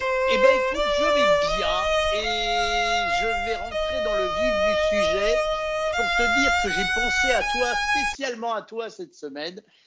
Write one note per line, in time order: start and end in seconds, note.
0.00 0.74 C5
0.74 1.47 D5
1.47 2.21 D#5
2.23 3.71 F5
3.71 5.93 D#5
5.93 6.67 F5
6.67 7.40 F#5
7.40 8.14 G#5